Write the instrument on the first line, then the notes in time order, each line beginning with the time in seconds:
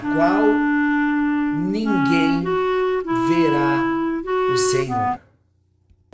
clarinet
0.02 D4
1.82 C#4
2.42 F#4
3.04 E4
4.23 F#4
4.86 B3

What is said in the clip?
qual ninguém verá o Senhor.